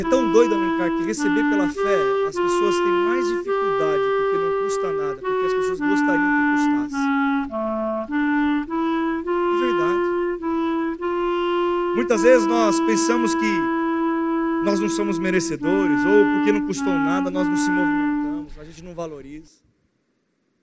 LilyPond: \new Staff \with { instrumentName = "clarinet" } { \time 4/4 \tempo 4 = 104 e'2 d'4 g'4 | f'2 g'2~ | g'4 fis'4 d'2 | cis'4 a4 d'4 e'4 |
f'2 e'4 f'4~ | f'4 e'2.~ | e'2. d'4~ | d'4 cis'4 d'2 | }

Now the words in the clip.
é tão doido, Alencar, que receber pela fé, as pessoas têm mais dificuldade, porque não custa nada, porque as pessoas gostariam que custasse. É verdade. Muitas vezes nós pensamos que nós não somos merecedores, ou porque não custou nada, nós não se movimentamos, a gente não valoriza.